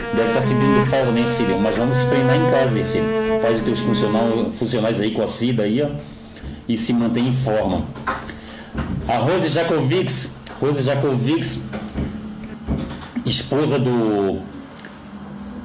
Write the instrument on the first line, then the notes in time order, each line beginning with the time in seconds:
cello
0.00 A#3
0.43 G#3
0.86 A#3
1.78 B3
2.68 A3
3.59 G#3
4.48 A3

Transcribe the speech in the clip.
Deve estar sentindo falta, né, Ercílio? Mas vamos treinar em casa, Ercílio. Faz os teus funcional, funcionais aí com a Cida aí, ó, e se mantém em forma. A Rose Jakovics, Rose Jakovics, esposa do